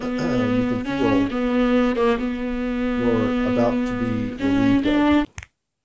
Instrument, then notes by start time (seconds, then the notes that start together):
viola
0.00 B3
0.85 C#4
1.30 B3
1.95 A#3
2.19 B3
4.39 C#4
4.84 D4